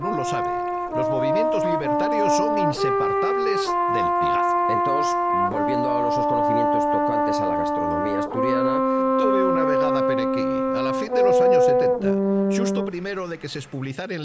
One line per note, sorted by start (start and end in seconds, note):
0.00 0.90 F4
0.90 1.83 D#4
1.83 2.75 D4
2.76 3.66 G4
3.66 5.50 F4
5.53 8.30 D4
8.32 11.07 C4
11.07 11.98 B3
11.98 12.90 G3